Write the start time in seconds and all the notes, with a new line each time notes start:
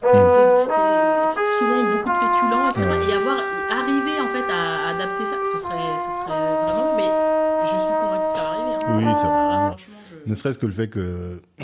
0.02 B3
0.69 D#4
1.35 G#4
2.06 F4
2.75 G4
5.62 F4
6.29 D#4
9.04 D4